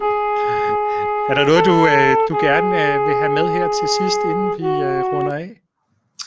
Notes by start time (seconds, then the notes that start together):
0.00 G#4
1.54 A4
2.29 G#4
4.58 F#4